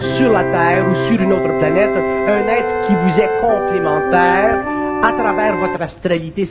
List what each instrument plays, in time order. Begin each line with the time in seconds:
0.00 tuba C3, horn E4, trumpet G4, flute C5
1.16 tuba C4, horn G4, trumpet C5, flute E5
2.31 tuba B3, horn A4, flute F#5
2.88 tuba A3
3.47 tuba B3, horn G4, trumpet D5, flute G5
4.04 tuba C4
4.62 tuba D4, horn F#4, flute A5
5.19 trumpet C5